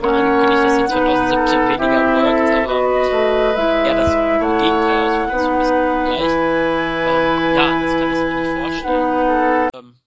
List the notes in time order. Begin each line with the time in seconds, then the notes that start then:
0.00 A#3 C#4 C#5 F#5
0.88 B3 D#4 B4
1.35 A4
1.77 C4 E4 G4 E5
2.24 A4
2.65 B3 F#4 B4 D#5
3.11 A3
3.55 G#3 E4 E5
4.39 A3 C#5 F#5
5.28 B3 D#4 B4
6.16 E3 E4 G#5
8.82 B3 D#4 F#5
9.27 A4